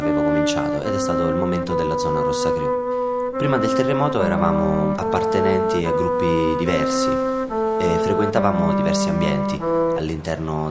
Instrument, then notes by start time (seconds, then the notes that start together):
bassoon
0.00 D4
0.83 C4
1.67 B3
3.32 C4
4.17 G3
4.98 A3
5.83 B3
6.64 C4
7.48 A3
8.33 G3
9.58 E3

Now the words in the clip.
avevo cominciato ed è stato il momento della zona rossa crew. Prima del terremoto eravamo appartenenti a gruppi diversi e frequentavamo diversi ambienti all'interno